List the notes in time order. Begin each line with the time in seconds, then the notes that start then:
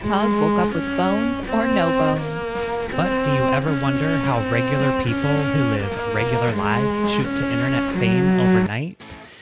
0.03 G#3
0.71 C#4
1.47 C4
2.17 A#3
2.91 C4
3.62 C#4
4.34 C4
5.07 C#4
5.80 A#3
6.52 G#3
7.24 C#4
7.94 F#3